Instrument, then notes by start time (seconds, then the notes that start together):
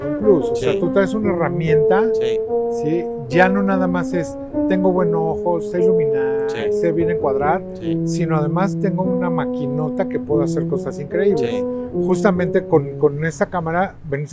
tuba
0.00 D4
0.22 C4
0.40 A#3
0.60 G3
0.81 C4
1.23 F3
1.66 A3
2.47 A#3
3.31 B3
3.70 C4
4.11 C#4
4.53 D4
4.94 G#3
5.76 A3
6.58 G#3
6.99 A3
7.20 G#3
7.41 F#3
7.82 E3
9.03 B3
10.30 E3
10.70 F#3
11.10 G#3
11.30 A#3
11.49 B3
11.93 F3
12.35 F#3
12.72 C#3